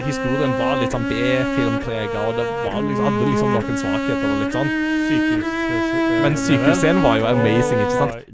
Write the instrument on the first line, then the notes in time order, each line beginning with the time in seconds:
cello
0.00 C4
0.94 C#4
1.82 A#3
2.72 G#3
3.61 C#4
4.51 D#4
5.41 E4
6.31 C#4
7.20 B3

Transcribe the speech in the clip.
historien var litt sånn B-filmprega, og det var liksom, hadde liksom noen svakheter og litt sånn. Sykehus... eh, eh, Men sykehusscenen var jo amazing, Oh ikke sant?